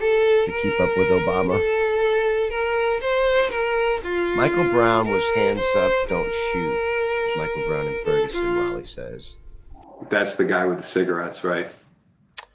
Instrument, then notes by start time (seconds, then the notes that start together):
violin
0.00 A4
0.48 A#4
1.50 A4
2.50 A#4
3.01 C5
3.50 A#4
4.03 F4
5.04 A#4
5.56 C5
6.07 A#4
8.04 A4
8.33 F4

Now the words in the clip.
to keep up with Obama. Michael Brown was hands up, don't shoot. It was Michael Brown in Ferguson, Lolly says. That's the guy with the cigarettes, right?